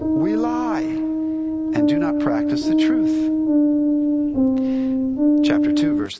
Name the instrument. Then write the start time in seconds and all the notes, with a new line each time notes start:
tuba
0.00 D#4
1.73 D4
2.61 D#4
3.45 D4
4.34 C4
5.16 D4